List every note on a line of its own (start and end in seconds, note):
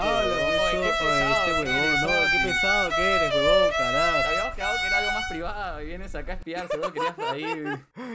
0.00 0.81 D#5
0.81 1.65 E5
1.65 2.07 F#5
2.07 2.47 G5
2.47 2.89 F#5
2.90 3.30 E5
3.30 3.71 D5
3.71 4.54 E5
4.59 5.43 F#5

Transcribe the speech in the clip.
Ah, huevón. Oye, qué Oye, pesado. este que huevón, eres, no, Oti. qué pesado que eres, huevón, carajo. Habíamos quedado que era algo más privado y vienes acá a espiar, seguro querías ahí.